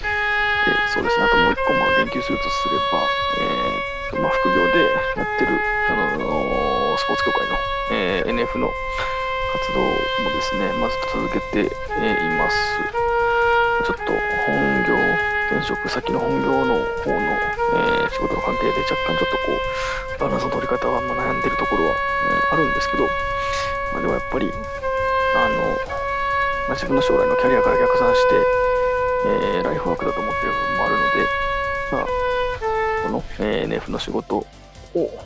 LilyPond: \new Staff \with { instrumentName = "oboe" } { \time 4/4 \tempo 4 = 58 gis'4 ais'8 c''8 cis''2 | c''4 gis'4 cis''2 | c''2.~ c''8 gis'8~ | gis'8 ais'4 gis'2 ais'8~ |
ais'8 gis'8 ais'8 c''2 cis''8~ | cis''1 | c''4 cis''4 b'2~ | b'4 cis''2 b'8 a'8 | }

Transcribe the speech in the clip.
で、そうですね、あともう一個、まあ、言及するとすれば、えー、っと、まあ、副業でやってる、あのスポーツ協会の、えー、NF の 活動もですね、まず続けています。ちょっと本業転職先の本業の方の、えー、仕事の関係で若干ちょっとこう、バランスの取り方はあんま悩んでるところは、え、あるんですけど、まあでもやっぱり、あの、まあ、自分の将来のキャリアから逆算して、えー、ライフワークだと思ってる部分もあるので、まあ、この、え NF の仕事を、